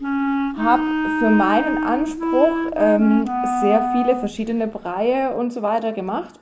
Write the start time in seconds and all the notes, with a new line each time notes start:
0.00 C#4
0.55 D#4
2.17 E4
2.72 D#4
2.98 C#4
3.23 B3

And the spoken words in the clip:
ja. habe für meinen Anspruch ähm, sehr viele verschiedene Breie und so weiter gemacht.